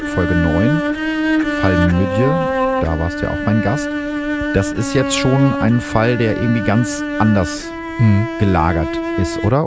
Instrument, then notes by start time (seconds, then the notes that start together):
cello
0.00 D4
0.94 D#4
1.42 D4
1.90 C4
2.86 D4
4.76 C#4
5.69 D4
7.60 E4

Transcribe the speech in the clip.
Folge 9, Fall Müdje, da warst ja auch mein Gast. Das ist jetzt schon ein Fall, der irgendwie ganz anders mhm. gelagert ist, oder?